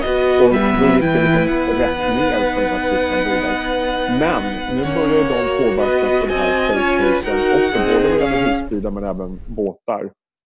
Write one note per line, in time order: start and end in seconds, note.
0.00 0.50 B3
0.00 0.52 F#4
0.00 4.82 B4
0.00 0.48 D#5
0.50 0.74 G3
0.50 0.99 B3
0.50 1.01 E5
0.75 0.99 F#3
0.99 1.46 E3
0.99 1.95 E4
0.99 1.47 G5
1.46 4.82 B3
1.46 5.79 F#5
1.98 4.84 D#4
4.82 5.78 A#3
4.82 5.30 C#4
4.82 5.78 C#5
5.30 6.74 F#4
5.78 6.26 B3
5.78 6.27 B4
5.78 6.28 D#5
6.28 6.73 C4
6.28 6.76 D#5
6.28 7.22 G#5
6.73 7.21 C#4
6.73 7.22 F4
6.73 6.99 C#5
6.99 7.23 B4
7.22 7.72 D#4
7.22 7.72 F#4
7.22 7.71 A#4
7.22 8.18 F#5
7.71 8.19 C4
7.71 8.16 D#4
7.71 8.67 G#4
8.16 8.64 C#4
8.16 8.67 C#4
8.16 8.67 F5